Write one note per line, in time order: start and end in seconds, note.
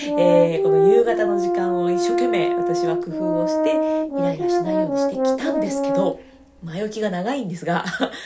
0.00 0.51 D4
0.53 1.04 G4
1.06 3.08 F4
3.08 4.08 D#4
4.08 4.34 C#4
4.38 4.64 F4
4.64 4.86 D#4
4.86 5.12 C#4
5.13 5.38 C4
5.42 5.52 C#4
5.52 5.64 D#4
5.64 6.16 C#4